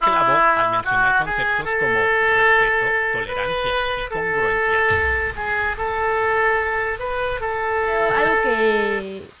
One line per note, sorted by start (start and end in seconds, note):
0.00 0.83 E4
0.84 1.25 F#4
1.25 1.64 G#4
1.64 3.27 A4
3.27 4.09 B4
4.10 5.33 A4
5.35 5.76 G#4
5.77 6.99 A4
6.99 7.40 B4
7.40 9.03 A4